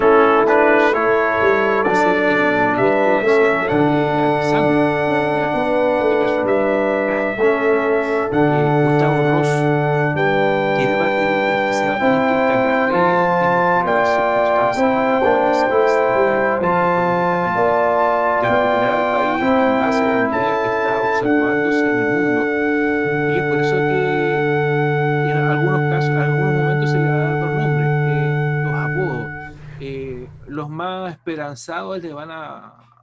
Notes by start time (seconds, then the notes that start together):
0.00 A3 C#4 E4 A4
0.47 D4 B4
0.92 E4 A4 C#5
1.40 G3
1.83 F#3 D4 D5
2.76 G3 B4 E5
3.21 A3 C#4 A4
3.67 D3 D4 F#5
4.61 D4
5.06 C#4
5.53 B3 B4
5.99 A3
6.44 G3 E5
7.36 A3 C#4 A4
8.30 D3 D4 F#5
10.14 G3 B4 G5
11.97 C4 E4 C5
12.90 F3 F4 A5
13.84 A#3 D5 G5
14.76 C4 E4 C5
15.23 A#3 D4
15.69 A3 E4
16.14 G3
16.60 F3 F4 A5
17.55 A#3 D5
18.43 B3 G5
19.39 C4 E4 C5
19.84 A#4
20.31 C#4 A4 A5
21.22 D4 F#5
23.04 D3